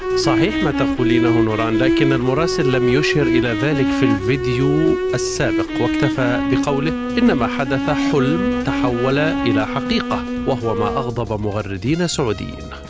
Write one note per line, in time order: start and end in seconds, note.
0.00 0.23 F#4
0.23 0.48 E4
0.48 0.70 D#4
0.70 0.95 C#4
0.97 1.47 E4
1.49 1.70 D#4
1.70 2.20 E4
2.21 3.19 F#4
3.19 3.44 E4
3.46 3.69 D#4
3.69 4.18 C#4
4.18 5.42 F#4
5.42 5.67 E4
5.68 6.15 D#4
6.15 6.65 C#4
6.67 7.65 B3
7.65 8.14 C#4
8.15 8.65 B3
8.65 8.89 C#4
8.92 9.14 B3
9.14 9.64 C#4
9.64 10.63 B3
10.63 11.12 A#3